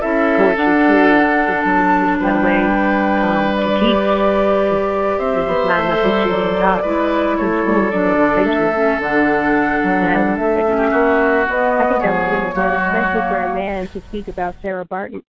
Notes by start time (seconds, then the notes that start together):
0.00 C#4 E4 A4 E5
0.54 D4 F#5
1.61 F#3 A5
2.19 G3 B4 G5
3.56 D5
3.82 G4
5.18 C4 C5 E5
5.46 B3
5.75 A3 A4
6.01 G3
6.27 F#3 D5
6.81 G#3 E4 B4
7.37 A3 A4 C#5
7.64 G3
7.90 F#3 D4 D5
8.16 D3
8.43 A3 E5
8.73 C#4
8.99 D3 D4 F#5
9.83 F#3
10.11 G3
10.36 A3 E5
10.65 C#4
10.76 G4
10.90 A#3 F#4
11.46 B3 D#5
11.99 F3 G#4 C#5
12.52 F#3 A#3 F#4
12.81 G#3
13.12 A#3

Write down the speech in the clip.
poetry. Period, because it's just another way um to teach. Because there's just not enough history being taught in Mm. schools. So thank you, Natalie. Thank you. I think that was really good, especially for a man to speak about Sarah Barton,